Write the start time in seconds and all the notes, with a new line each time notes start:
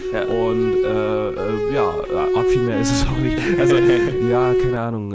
0.00 F#4
1.36 G#4
2.05 F#4
2.71 C#4
3.11 D#4
3.43 F4
4.09 F#4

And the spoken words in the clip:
Ja. Und äh, äh, ja, arg viel mehr ist es auch nicht. Also ja, keine Ahnung.